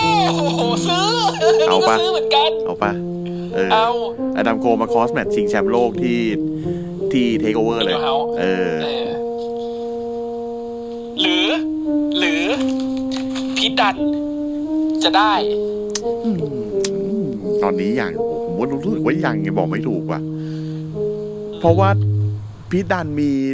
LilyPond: \new Staff \with { instrumentName = "tuba" } { \time 4/4 \tempo 4 = 86 e2 a2 | f4 ais4 c'4 ais8 gis8 | g8 f8 dis8 f8 g8 dis8 ais4~ | ais1 |
dis'4 d'4 c'2 | d'4 dis'4 gis4 ais8 gis8 | g4 gis4 ais4 dis4~ | dis2 gis4 gis,4 | }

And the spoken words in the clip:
โอ้โหซื้อเอานี่ก็ปะซื้อเหมือนกัน เอาปะเออเอาอดัมโคลมาครอสแมตช์ชิงแชมป์โลกที่ ที่เทคโอเวอร์เลย In Your House เออเออ หรือหรือพีทดันจะได้อืมตอนนี้อย่างผมว่ารู้สึกว่ายังไงบอกไม่ถูกว่ะเพราะว่าพีทดันมี